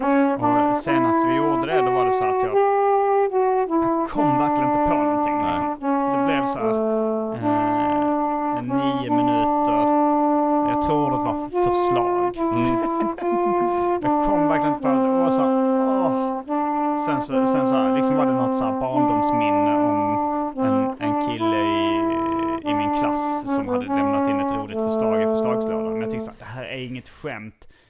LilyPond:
\new Staff \with { instrumentName = "saxophone" } { \time 4/4 \tempo 4 = 73 cis'8 d'8 e'4 fis'4 g'4 | fis'8 e'8 d'2 cis'4 | a4 d'4. cis'8 d'4~ | d'2 f'4 e'4 |
f'4 d'4 c'2 | d'4 c'2 d'4~ | d'4 c'8 d'8 e'4. d'8~ | d'8 cis'16 b16 cis'4 a2 | }